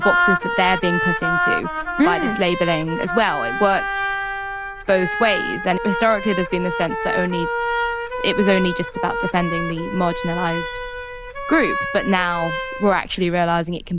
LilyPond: \new Staff \with { instrumentName = "oboe" } { \time 4/4 \tempo 4 = 148 f'4 ais'4 a'4 f'4 | dis'8 f'8 g'4 c''4 ais'8 f'8 | g'1 | gis'2 ais'4 c''4 |
ais'4 a'4 ais'2 | b'2 ais'4 cis''4 | b'1 | cis''2 c''2 | }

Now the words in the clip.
boxes that they're being put into mm. by this labeling as well. It works both ways. And historically, there's been the sense that only it was only just about defending the marginalized group, but now we're actually realizing it can